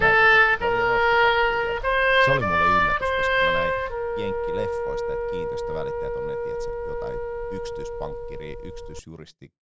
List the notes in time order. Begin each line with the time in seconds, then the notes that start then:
0.00 A4
0.60 A#4
1.83 C5
2.40 D5
3.00 C5
3.89 A#4